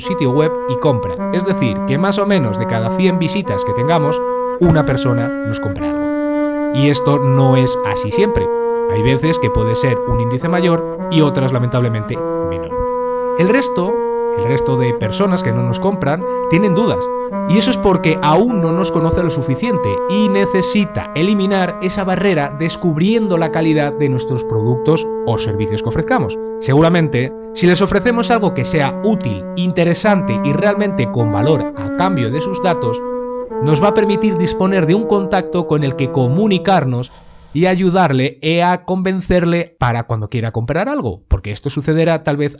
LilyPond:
\new Staff \with { instrumentName = "bassoon" } { \time 4/4 \tempo 4 = 52 b4 g4 fis4 b4 | cis'4 d'4 b4 ais4 | b4 e8 fis8 gis8 e8 b4 | ais4 fis4 b4 g8 fis8 |
e4 b4 gis2 | a1 | fis2 g4 d'8 cis'8 | b4 a4 dis4 e4 | }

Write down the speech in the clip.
sitio web y compra. Es decir, que más o menos de cada 100 visitas que tengamos, una persona nos compra algo. Y esto no es así siempre. Hay veces que puede ser un índice mayor y otras lamentablemente menor. El resto, el resto de personas que no nos compran, tienen dudas. Y eso es porque aún no nos conoce lo suficiente y necesita eliminar esa barrera descubriendo la calidad de nuestros productos o servicios que ofrezcamos. Seguramente, si les ofrecemos algo que sea útil, interesante y realmente con valor a cambio de sus datos, nos va a permitir disponer de un contacto con el que comunicarnos y ayudarle e a convencerle para cuando quiera comprar algo, porque esto sucederá tal vez